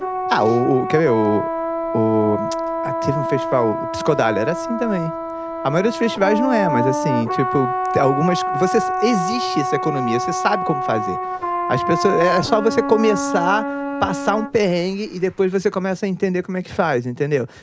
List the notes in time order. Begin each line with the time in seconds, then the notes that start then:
0.00 F#4
1.03 E4
6.22 D4
7.27 F#4
11.41 F4
12.46 C#4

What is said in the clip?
Ah, o, o- quer ver? O, o, ah, teve um festival, o Psicodália, era assim também. A maioria dos festivais não é, mas assim, tipo, algumas. Você, existe essa economia, você sabe como fazer. As pessoas. É só você começar, passar um perrengue e depois você começa a entender como é que faz, entendeu?